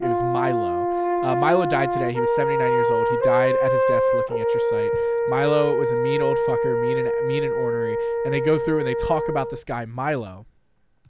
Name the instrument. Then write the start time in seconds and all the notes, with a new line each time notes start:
horn
0.00 F4
2.14 A#4
3.21 C5
4.31 A#4